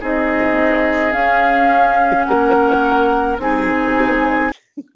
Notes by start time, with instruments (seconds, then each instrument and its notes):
0.00 bassoon C4, clarinet D#4, oboe G#4, flute D#5
1.11 clarinet C#4, bassoon C#4, flute F5
2.23 bassoon A#3, oboe A#4, flute F#5
3.38 bassoon C4, clarinet D#4, oboe G#4, flute G#5